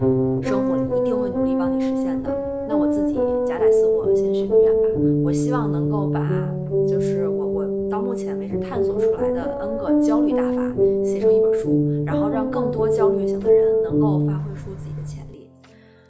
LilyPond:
\new Staff \with { instrumentName = "tuba" } { \time 4/4 \tempo 4 = 134 c4 c'4 b4 c'4~ | c'4 cis'4 d'4 b4 | a4 g4 a4 d4~ | d2 fis4 g4~ |
g2. fis8 g8 | a8 b8 cis'4 d'4 b4 | g4 a4 d4 d'8 c'8 | b8 a8 g4 a4 d4 | }